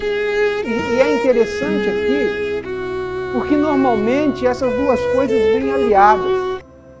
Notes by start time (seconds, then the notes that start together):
0.00 G#4
0.63 A#4
1.31 G#4
2.64 F#4
4.63 B4
5.27 A4
5.61 G#4
5.93 F#4